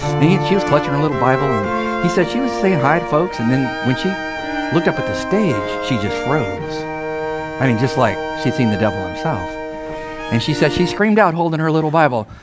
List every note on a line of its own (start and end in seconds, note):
0.00 0.54 D3
0.00 1.10 F4
0.00 0.82 A4
0.00 1.09 D5
0.54 1.09 D4
0.82 1.09 B4
1.09 1.35 C4
1.09 1.64 G4
1.09 2.19 C5
1.09 1.63 E5
1.35 1.63 A#3
1.63 2.19 A3
1.63 3.29 F4
1.63 2.18 F5
2.19 3.28 A#3
2.19 4.94 A#4
2.19 3.30 D5
3.28 4.38 D#4
3.28 6.05 D#4
3.28 5.49 G5
4.42 4.93 D4
4.93 5.48 C4
4.93 6.04 C5
5.49 6.03 G#3
5.49 6.59 F5
6.03 6.58 A#3
6.03 6.58 D4
6.03 10.99 A#4
6.58 9.88 D#3
6.58 10.43 D#4
6.58 10.17 G5
9.92 10.46 D#4
10.17 10.43 G#5
10.43 10.99 D4
10.43 10.99 F4
10.43 10.98 A#5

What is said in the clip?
And he, she was clutching her little Bible, and he said she was saying hi to folks. And then when she looked up at the stage, she just froze. I mean, just like she'd seen the devil himself. And she said she screamed out, holding her little Bible,